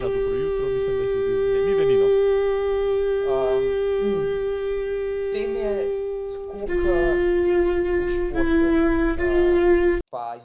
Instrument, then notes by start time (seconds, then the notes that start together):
viola
0.00 G4
6.67 F4
8.34 E4
9.18 F4